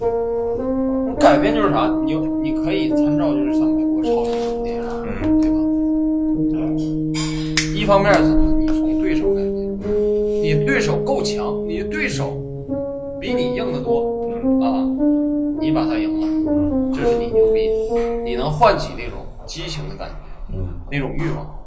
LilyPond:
\new Staff \with { instrumentName = "tuba" } { \time 4/4 \tempo 4 = 104 ais4 c'4 d'4 dis'4~ | dis'4 d'4 dis'4 ais4~ | ais4 dis'2 dis4~ | dis2 dis'2 |
g4 gis2.~ | gis4 cis4 cis'4 b4 | ais4 c'4 d'4 dis'4~ | dis'8 d'8 c'8 ais8 a4 ais4 | }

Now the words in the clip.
你改变就是啥？你你可以参照，就是像美国超级英雄电影，嗯对吧？一方面怎么？你从对手改变，你对手够强，你对手比你硬得多嗯啊，你把他赢了，嗯这是你牛逼，你能唤起那种激情的感觉，嗯那种欲望。